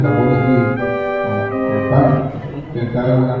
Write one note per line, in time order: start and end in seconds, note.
0.00 0.38 D4
0.00 0.79 G#4
0.00 0.39 B4
0.00 0.76 F5
0.40 0.77 C4
0.40 0.78 C5
0.76 1.51 B3
0.76 2.29 G4
0.76 1.50 D5
0.76 1.50 G5
1.50 2.26 C4
1.50 2.25 C5
1.50 2.25 D#5